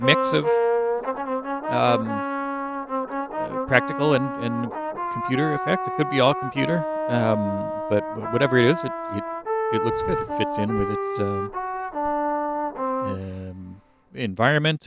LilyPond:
\new Staff \with { instrumentName = "trombone" } { \time 4/4 \tempo 4 = 146 c'4 ais4. c'16 cis'16 c'8 cis'8 | dis'8 c'8 cis'2 c'8 cis'8 | dis'8 c'8 cis'2~ cis'8 dis'8 | f'4 fis'2. |
dis'1 | e'2. a'4~ | a'4 d'4 g'2 | fis'4 d'2 c'4 | }